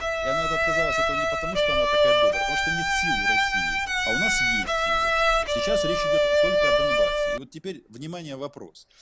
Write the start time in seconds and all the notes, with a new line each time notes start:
0.00 E5
1.54 D5
2.32 G5
3.86 F#5
4.66 E5
5.47 D5